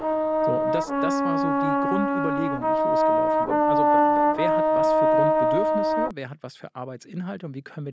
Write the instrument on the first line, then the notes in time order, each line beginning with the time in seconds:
trombone
0.00 D#4
0.87 C#4
2.60 D#4
3.49 D4
4.36 D#4